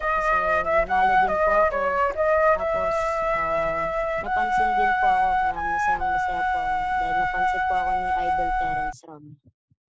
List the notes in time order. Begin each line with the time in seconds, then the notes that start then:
0.00 D#5
0.64 E5
0.88 F#5
1.27 D#5
1.70 C#5
2.15 D#5
2.58 E5
4.24 F#5
5.55 G#5
5.98 F#5